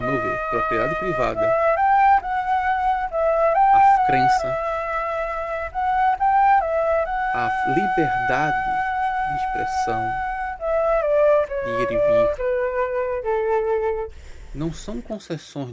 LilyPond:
\new Staff \with { instrumentName = "flute" } { \time 4/4 \tempo 4 = 136 dis''2. e''4 | g''4 fis''2 e''4 | g''4 fis''4 e''2~ | e''4 fis''4 g''4 e''4 |
fis''1~ | fis''1 | e''4 d''4 cis''4 d''4 | b'2 a'2 | }